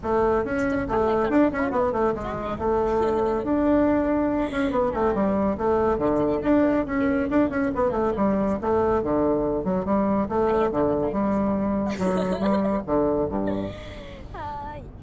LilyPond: \new Staff \with { instrumentName = "bassoon" } { \time 4/4 \tempo 4 = 140 a4 cis'4 a4 d'8 cis'8 | b8 a8 gis4 a2 | d'2~ d'8 cis'8 b8 a8 | g4 a4 d4 d'4 |
cis'4 d'8 cis'8 b8 a8 g4 | a4 d4. fis8 g4 | a4 d4 g2 | fis4 g4 d4 g,4 | }